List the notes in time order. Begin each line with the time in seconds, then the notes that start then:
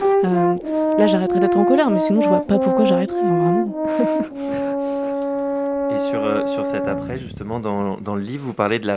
0.00 G4
0.31 F4
0.63 D#4
1.22 F4
1.86 D#4
2.14 D4
2.45 C4
3.06 F4
3.67 D#4
4.28 C#4